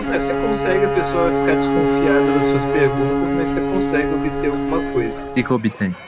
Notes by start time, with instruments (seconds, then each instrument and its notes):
0.00 cello C#3, viola C#4, violin G#4 F5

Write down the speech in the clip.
você consegue, a pessoa vai ficar desconfiada das suas perguntas, mas você consegue obter alguma coisa. O que, que obtenho?